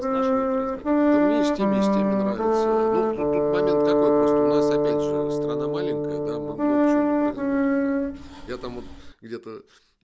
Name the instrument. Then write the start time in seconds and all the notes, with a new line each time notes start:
bassoon
0.00 C4
0.84 D4
1.58 G3
2.37 A3
3.16 D3
6.56 D4
7.35 C#4